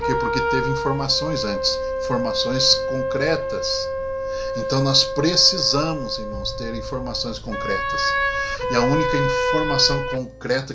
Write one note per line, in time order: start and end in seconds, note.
0.00 1.07 A#4
1.07 7.50 C5
7.50 8.57 C#5
8.59 10.17 B4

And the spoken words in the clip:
quê? Porque teve informações antes, informações concretas. Então nós precisamos, irmãos, ter informações concretas. E a única informação concreta